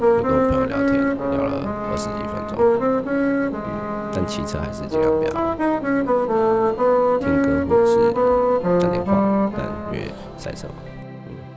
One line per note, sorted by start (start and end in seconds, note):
0.00 0.22 A#3
0.22 0.68 C4
0.69 1.15 C#4
1.16 1.63 C#3
1.63 2.56 G#3
2.56 2.78 A#3
2.78 3.02 C4
3.04 3.51 C#4
3.51 4.90 G#3
4.90 5.32 D#3
5.32 5.56 E4
5.58 5.81 D#4
5.81 6.04 C#4
6.05 6.27 B3
6.27 6.73 A3
6.76 7.19 B3
7.19 7.66 C#4
7.68 8.13 A#3
8.13 8.59 B3
8.62 9.05 F3
9.05 9.51 G3
9.51 9.97 G#3